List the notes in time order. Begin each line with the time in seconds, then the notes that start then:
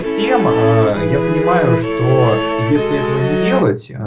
0.00 A3 C#4 E4 A4
0.92 E3 E4 G#4 B4
1.82 A3 A4 C#5
2.75 G#3 F#4 D#5
3.22 F#3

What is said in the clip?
с тем э, я понимаю, что если этого не делать,